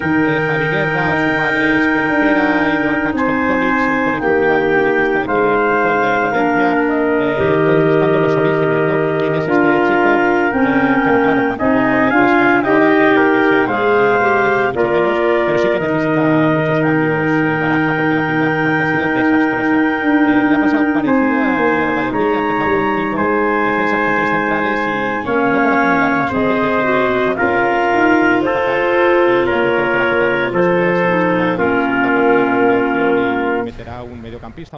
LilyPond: <<
  \new Staff \with { instrumentName = "clarinet" } { \time 4/4 \tempo 4 = 57 g''2. gis''4 | g''4 f''4. dis''4.~ | dis''4 f''4 g''4 gis''4 | g''4 f''4 d''4 dis''4 |
g''1 | gis''4 ais''4 gis''2 | f''4 dis''4 f''4 c''4 | cis''4 c''4 ais'2 | }
  \new Staff \with { instrumentName = "trumpet" } { \time 4/4 ais'2. c''4 | g'4 c''4 ais'2~ | ais'2. dis''8 f''8 | dis''8 ais'8 c''4 ais'2~ |
ais'1 | c''4 cis''4 c''2 | cis''4 c''4 ais'4 a'4 | ais'4 a'4 f'2 | }
  \new Staff \with { instrumentName = "clarinet" } { \time 4/4 dis'1~ | dis'2 d'4 g'4~ | g'4 f'4 cis'4 dis'8 f'8 | g'4 gis'8 g'8 f'4 dis'4~ |
dis'1~ | dis'1 | cis'4 gis'8 fis'8 f'2~ | f'4. dis'8 cis'2 | }
  \new Staff \with { instrumentName = "tuba" } { \time 4/4 dis4 dis'4 d'4 c'4 | ais4 gis4 ais4 dis4~ | dis4 d'4 c'8 ais8 c'8 d'8 | dis'4 gis4 ais4 dis4~ |
dis2 dis'4 d'4 | c'8 ais8 gis8 g8 gis2 | ais4 c'4 cis'8 dis'8 f'4 | ais4 f4 ais2 | }
>>